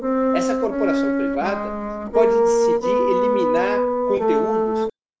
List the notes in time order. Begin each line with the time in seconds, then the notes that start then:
0.00 C4
0.68 C#4
1.40 G#3
2.12 A#3
2.80 B3
4.18 A3